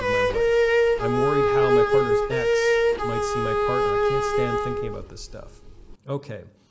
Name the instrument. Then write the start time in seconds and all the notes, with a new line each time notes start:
viola
0.00 B4
0.34 A#4
0.98 G#4
2.30 A#4
2.98 G#4